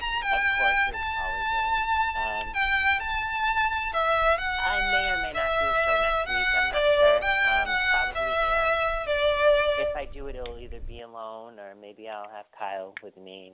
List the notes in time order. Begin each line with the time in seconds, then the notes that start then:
0.00 A#5
0.21 G5
0.93 A5
2.53 G5
2.99 A5
3.93 E5
4.38 F#5
5.34 E5
6.25 F#5
6.73 D5
7.21 G5
7.65 F#5
8.14 E5
9.06 D5